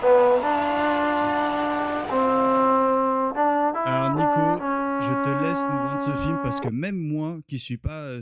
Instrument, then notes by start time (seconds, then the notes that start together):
trombone
0.02 B3
0.41 D4
2.10 C4
3.34 D4
3.74 E4
4.17 D4
4.58 C#4